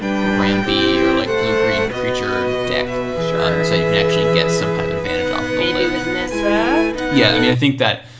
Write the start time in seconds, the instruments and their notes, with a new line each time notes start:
0.00 cello G3, viola D4, violin B4 G5
0.64 cello C4, viola E4, violin G4
1.25 cello A3, viola A4, violin C5 F#5
1.88 cello B3, viola F#4, violin B4 D#5
2.51 cello B2
2.86 violin E5
3.16 cello E3, viola G#4
5.03 cello B3, viola D#4, violin F#5
6.30 cello G#3, viola E4, violin G#5
6.63 cello A3
6.94 cello B3, viola D#4, violin F#5
7.29 violin A4